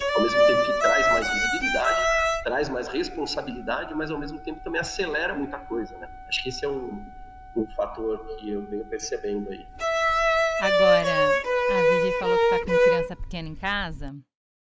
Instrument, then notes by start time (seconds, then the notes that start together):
violin
0.00 D5
0.81 E5
1.21 F#5
1.61 G5
1.84 E5
2.44 F#5
9.80 E5
10.62 D5
11.03 C#5
11.44 B4
12.22 A#4
12.68 B4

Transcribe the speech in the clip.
Ao mesmo tempo que traz mais visibilidade, traz mais responsabilidade, mas ao mesmo tempo também acelera muita coisa, né? Acho que esse é um, um fator que eu venho percebendo aí. Agora, a Vivi falou que está com criança pequena em casa.